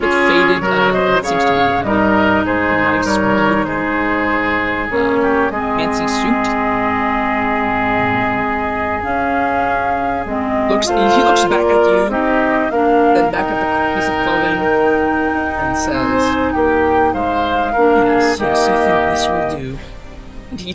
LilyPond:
<<
  \new Staff \with { instrumentName = "flute" } { \time 4/4 \tempo 4 = 98 cis''4. dis''8 f''4 dis''4 | c''4 cis''4 c''2 | cis''4 dis''2.~ | dis''2~ dis''8. f''4~ f''16~ |
f''8. dis''4 f''4 d''4 dis''16~ | dis''8. f''4 g''2~ g''16~ | g''2 gis''4 g''4 | f''2 dis''2 | }
  \new Staff \with { instrumentName = "oboe" } { \time 4/4 gis'4 ais'8 c''8 cis''4 ais'4 | gis'4 ais'4 gis'2~ | gis'8 g'8 gis'2.~ | gis'1~ |
gis'4.~ gis'16 c''4 ais'4 g'16~ | g'8. ais'2.~ ais'16~ | ais'2 c''4 g'4 | c''4 ais'8 gis'8 g'2 | }
  \new Staff \with { instrumentName = "clarinet" } { \time 4/4 f'4 fis'4 gis'4 dis'4~ | dis'1 | cis'4 c'2.~ | c'2~ c'8. cis'4~ cis'16~ |
cis'8. c'4 f'2 dis'16~ | dis'8. d'4 dis'2~ dis'16~ | dis'1~ | dis'4 d'4 ais2 | }
  \new Staff \with { instrumentName = "bassoon" } { \time 4/4 cis'4 fis4 cis4 g4 | gis4 g4 gis2 | ais4 gis2.~ | gis2~ gis8. cis'4~ cis'16~ |
cis'8. gis4 a4 ais4 c'16~ | c'8. ais4 dis'2 dis16~ | dis4 dis'4 c'4 ais4 | gis4 ais4 dis2 | }
>>